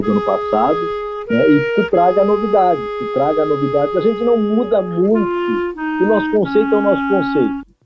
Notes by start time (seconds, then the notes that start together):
0.01 G#4
1.26 A#4
1.91 G#4
5.12 F4
5.74 D#4
6.41 C#4